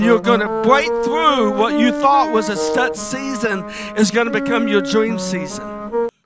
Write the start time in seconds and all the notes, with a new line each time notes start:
0.00 F3
0.22 G3
0.43 A3
0.83 A#3
1.25 C4
1.67 D4
2.11 D#4
2.53 D#3
2.95 G#3
4.24 C#4
5.07 F#3
5.48 G#3
5.90 A#3